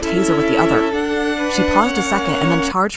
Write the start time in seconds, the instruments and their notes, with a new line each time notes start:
0.00 cello C#4, viola E4, violin A4 E5
0.91 viola D4, cello D4, violin F#5
1.37 violin B4
1.82 cello A#3, viola C#4, violin C#5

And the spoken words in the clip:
taser with the other. She paused a second and then charged